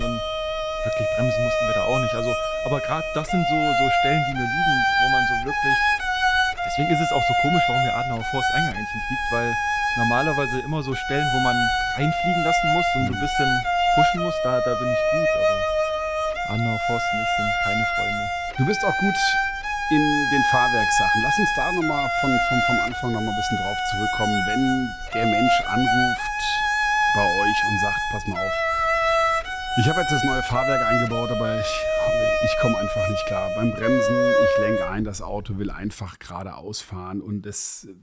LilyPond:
\new Staff \with { instrumentName = "violin" } { \time 4/4 \tempo 4 = 55 dis''2. f''4 | g''4 gis''8 fis''8 f''4. fis''8 | gis''2 fis''4 f''4 | fis''8 f''8 dis''2 f''4~ |
f''4 g''4 gis''2 | f''4 fis''2 f''8 fis''8 | gis''2 e''4 fis''4 | e''8 dis''2~ dis''8 cis''4 | }